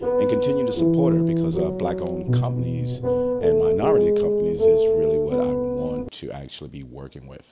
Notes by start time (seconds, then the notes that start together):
0.01 B3
0.76 E3
1.53 F#3
2.27 B2
3.03 B3
3.41 A3
3.81 G#3
4.58 A3
5.30 B3